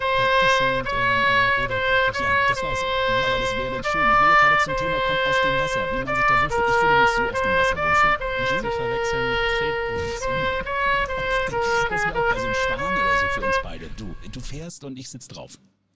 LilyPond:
\new Staff \with { instrumentName = "oboe" } { \time 4/4 \tempo 4 = 141 c''2 cis''2 | c''4 cis''4 c''2~ | c''4 d''2 c''4~ | c''2~ c''16 d''4 ais'8.~ |
ais'4~ ais'16 c''4 d''4 c''8.~ | c''16 ais'2.~ ais'8. | c''4 cis''4 c''4 ais'4 | gis'8 ais'8 c''4 cis''4. c''8 | }